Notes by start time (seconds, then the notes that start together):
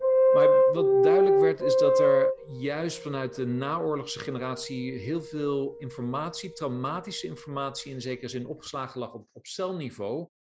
0.00 C5
0.75 G4
1.59 C5
2.37 A#4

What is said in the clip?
Maar wat duidelijk werd, is dat er juist vanuit de naoorlogse generatie heel veel informatie, traumatische informatie in zekere zin opgeslagen lag op, op celniveau.